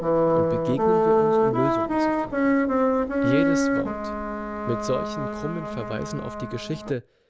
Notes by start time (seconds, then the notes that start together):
0.00 E3
0.76 A3
1.52 E4
1.88 D#4
2.31 C#4
2.67 C4
3.08 C#4
3.84 G#3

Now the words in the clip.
und begegnen wir uns, um Lösungen zu finden. Jedes Wort mit solchen krummen Verweisen auf die Geschichte